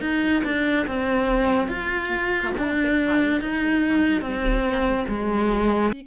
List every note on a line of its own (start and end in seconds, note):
0.00 0.42 D#4
0.43 0.86 D4
0.86 1.68 C4
1.68 2.52 F4
2.57 3.41 D4
3.41 4.21 D#4
4.21 5.05 C4
5.07 5.92 G#3